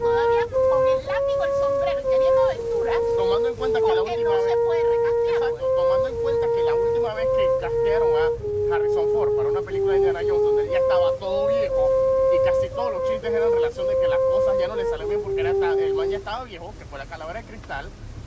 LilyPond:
\new Staff \with { instrumentName = "horn" } { \time 4/4 \tempo 4 = 118 ais'4 c''4 cis''2 | c''4 ais'2 a'4 | ais'2. c''4 | ais'2 c''4 ais'4~ |
ais'8 gis'2~ gis'8 g'4 | gis'4 c''4 cis''4 c''4~ | c''4 cis''8 c''8 ais'4 c''4~ | c''4 ais'8 gis'8 g'2 | }